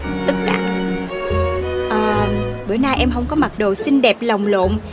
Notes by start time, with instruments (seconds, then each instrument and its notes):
0.00 cello F#3, viola C#4, violin A#4 F#5
1.06 cello A#3, viola F#4, violin C#5
1.59 cello B3, violin B4 D#5